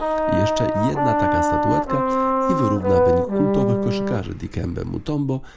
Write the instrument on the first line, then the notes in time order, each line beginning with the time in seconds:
trombone
0.00 D#4
0.96 D4
1.86 C4
2.80 B3
3.27 G3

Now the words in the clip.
jeszcze jedna taka statuetka i wyrówna wynik kultowych koszykarzy Dikembe Mutombo